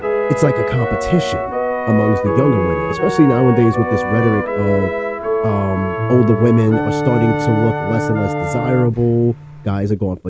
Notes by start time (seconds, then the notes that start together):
0.00 G#3 G#4 B4 E5
0.71 A#3 F#4 C#5
1.49 B3 B4 D#5
2.24 E3 G#4 C#5
2.95 F#3 F#4 A#4
3.72 B3 B4 D5
4.43 G#3 E4 E5
5.21 A3 A4 C#5
5.97 A2
6.68 D3 D4 F#5
8.14 F5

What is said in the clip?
it's like a competition amongst the younger women, especially nowadays with this rhetoric of um, older women are starting to look less and less desirable guys are going for